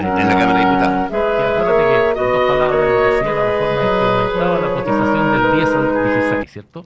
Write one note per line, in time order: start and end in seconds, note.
0.00 1.07 F#3
0.00 1.09 C#4
0.00 1.10 A#4
0.00 1.08 F#5
1.09 1.64 G#3
1.09 2.14 G#4
1.09 1.63 B4
1.09 2.14 E5
1.63 2.17 A#3
1.63 2.15 C#5
2.14 2.70 B3
2.14 3.21 F#4
2.14 4.28 D#5
2.14 2.68 D#5
2.70 3.22 A#3
2.70 3.24 C#5
3.22 3.75 G#3
3.22 4.85 G#4
3.22 4.85 B4
3.81 4.33 F#3
4.32 4.86 F3
4.32 5.39 C#5
4.85 5.39 G3
4.85 6.43 D#4
4.85 5.92 A#4
5.40 6.43 G#3
5.40 6.43 B4
5.93 6.43 G#4